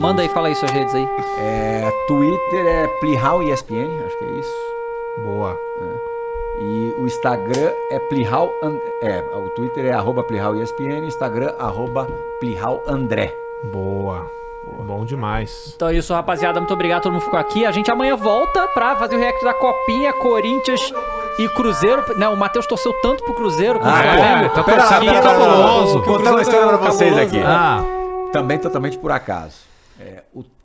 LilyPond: \new Staff \with { instrumentName = "saxophone" } { \time 4/4 \tempo 4 = 66 g'2 c''2 | ais'1~ | ais'1~ | ais'1~ |
ais'2 gis'2 | cis''4 c''2 d''4~ | d''4 c''8 ais'8 a'2 | b'4 a'8 g'8 fis'2 | }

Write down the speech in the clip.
Manda aí, uso. fala aí suas redes aí. É, Twitter é Plihal ESPN, acho que é isso. Boa. E o Instagram é Plihal. É, o Twitter é arroba Plihal ESPN, o Instagram arroba Plihal André. Boa. Bom demais. Então é isso, rapaziada. Muito obrigado, todo mundo ficou aqui. A gente amanhã volta pra fazer o react da Copinha, Corinthians e Cruzeiro. Né, o Matheus torceu tanto pro Cruzeiro contra Ah, o Flamengo. é, tá Que torcendo o cabuloso. Contar uma história pra vocês cabuloso. aqui. Ah, também totalmente por acaso. É, o-